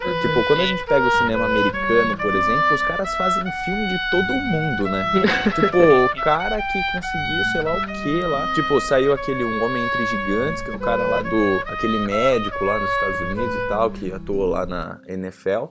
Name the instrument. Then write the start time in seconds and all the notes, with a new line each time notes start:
oboe
0.00 B4
0.87 A#4
1.33 B4
1.72 C#5
2.18 D5
3.03 E5
3.44 F#5
4.84 E5
5.27 F#5
5.51 E5
5.72 D5
6.16 E5
6.38 F#5
6.57 G5
7.02 F#5
7.65 E5
7.87 D#5
9.15 C#5
10.80 B4
11.23 C#5
11.65 D#5
12.10 E5
12.31 D#5
12.51 C#5
13.36 B4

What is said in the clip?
Uhum. Tipo, quando a gente pega o cinema americano, por exemplo, os caras fazem filme de todo mundo, né? tipo, o cara que conseguiu sei lá o que lá. Tipo, saiu aquele Um Homem Entre Gigantes, que é o cara lá do. aquele médico lá nos Estados Unidos e tal, que atuou lá na NFL.